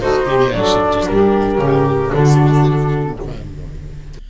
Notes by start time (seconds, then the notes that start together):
0.00 D#4 F#4 A4 C5
0.25 G4
0.53 F#3 D4 A4 D5
1.06 G3 G4 A#4
1.58 C#3 G4
2.11 D3 D4 F#4 A4